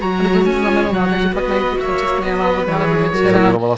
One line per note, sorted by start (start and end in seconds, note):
0.00 0.45 F#3
0.00 0.65 F#4
0.00 1.34 C#5
0.00 0.45 A#5
0.45 0.90 C#4
0.45 0.90 G#5
0.65 0.87 F4
0.89 1.32 F#3
0.89 2.66 F#4
0.89 1.35 F#5
1.32 1.77 B3
1.32 1.82 B4
1.32 1.79 D#5
1.79 2.22 A#3
1.79 2.24 C#5
1.79 2.21 E5
2.21 2.67 B3
2.21 3.13 B4
2.21 2.65 D#5
2.66 3.11 E3
2.66 3.14 G#4
2.66 3.55 C#5
3.12 3.56 F#3
3.12 3.34 F#4
3.12 3.56 A#4
3.34 3.56 E4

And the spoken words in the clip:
a do toho jsem se zamilovala, takže pak na YouTube jsem přesně jela od rána do večera. Zamilovala